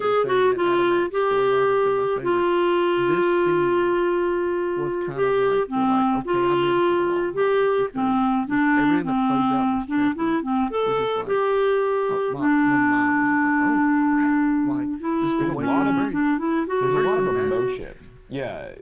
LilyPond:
\new Staff \with { instrumentName = "clarinet" } { \time 4/4 \tempo 4 = 108 gis'8 fis'8 f'4 g'2 | f'1~ | f'4~ f'16 g'4 c'4 f'8.~ | f'4~ f'16 g'4 c'4 d'8.~ |
d'16 c'4. d'8 e'8 c'8 a'8.~ | a'16 g'2 d'4.~ d'16~ | d'2. e'4 | cis'4 d'8 e'8 fis'2 | }